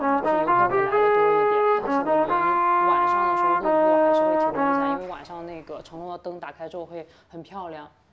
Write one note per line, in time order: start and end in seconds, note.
0.00 0.23 C#4
0.24 0.47 D#4
0.47 0.69 F4
0.70 0.91 G4
0.91 1.82 G#4
1.85 2.05 C#4
2.05 2.28 D#4
2.29 3.63 F4
3.63 4.54 D#4
4.55 5.00 C#4